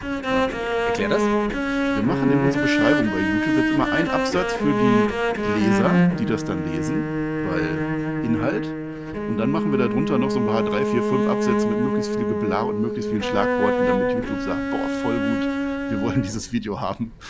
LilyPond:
\new Staff \with { instrumentName = "cello" } { \time 4/4 \tempo 4 = 118 cis'8 c'8 ais4 gis4 cis'4 | cis4 d'4 dis'4. d'8 | c'8 ais8 gis4 ais8 gis8 g8 f8 | dis1~ |
dis2 gis2~ | gis1~ | gis2 b2 | cis'1 | }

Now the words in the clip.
Wie, erklär das? Wir machen in unsere Beschreibung bei YouTube jetzt immer einen Absatz für die Leser, die das dann lesen, weil Inhalt. Und dann machen wir darunter noch so ein paar drei, vier, fünf Absätze mit möglichst viel Gebla und möglichst vielen Schlagworten, damit YouTube sagt, boah, voll gut, wir wollen dieses Video haben.